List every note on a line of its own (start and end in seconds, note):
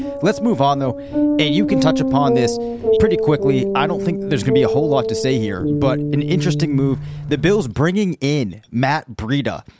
0.00 1.11 C#4
1.12 1.67 D4
1.68 2.23 C4
2.23 2.79 A#3
2.83 3.38 A3
3.38 4.46 G3
4.46 5.58 A3
5.60 6.71 D3